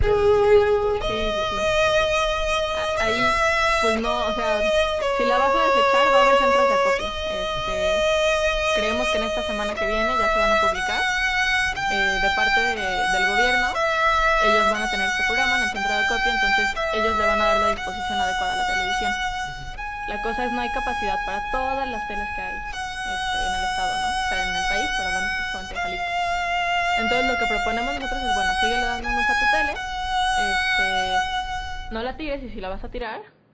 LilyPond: \new Staff \with { instrumentName = "violin" } { \time 4/4 \tempo 4 = 60 gis'4 dis''2 e''4 | dis''4 cis''2 dis''4~ | dis''4.~ dis''16 e''4 fis''4 g''16~ | g''8. fis''4 e''4 fis''4 g''16~ |
g''8. e''4 fis''2 gis''16~ | gis''2~ gis''8. fis''4~ fis''16~ | fis''4.~ fis''16 f''2~ f''16 | fis''4 gis''8. fis''2~ fis''16 | }